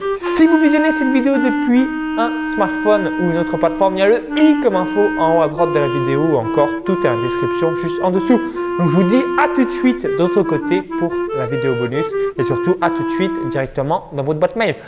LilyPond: \new Staff \with { instrumentName = "clarinet" } { \time 4/4 \tempo 4 = 141 g'8 f'8 dis'2 d'4 | dis'1~ | dis'2 d'4 dis'4~ | dis'4 f'2 e'4 |
f'2. e'4 | f'2.~ f'8 g'8 | f'8 e'8 d'8 e'8 f'8 a'8 ais'4 | a'8 g'8 f'4 e'2 | }